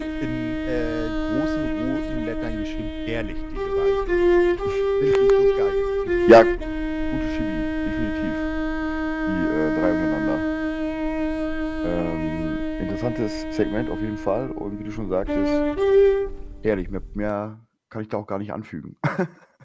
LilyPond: \new Staff \with { instrumentName = "viola" } { \time 4/4 \tempo 4 = 118 dis'1~ | dis'2. g'4 | f'4 g'2. | f'4 dis'2.~ |
dis'1~ | dis'1~ | dis'1~ | dis'2 d'4 g'4 | }